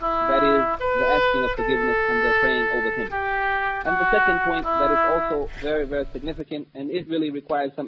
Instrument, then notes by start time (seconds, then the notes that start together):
oboe
0.00 E4
0.80 B4
1.57 A4
3.10 G4
3.85 F#4
4.63 E4